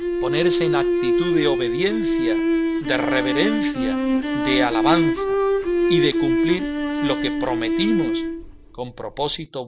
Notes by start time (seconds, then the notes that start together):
0.00 F4
1.89 E4
2.84 D4
3.74 C4
4.22 D4
4.70 E4
5.15 G4
5.64 F4
6.12 E4
6.58 D4
7.48 E4